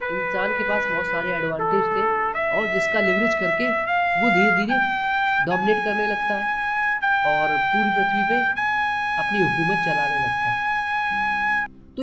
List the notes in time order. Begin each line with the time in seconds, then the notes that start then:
0.00 B4
1.58 A4
2.33 E5
3.86 F5
4.68 G5
5.49 G#5
7.01 G5
8.55 G#5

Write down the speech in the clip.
इंसान के पास बहुत सारे एडवांटेज थे और जिसका लिवरेज करके वो धीरे धीरे डोमिनेट करने लगता है और पूरी पृथ्वी पे अपनी हुकूमत चलाने लगता है। तो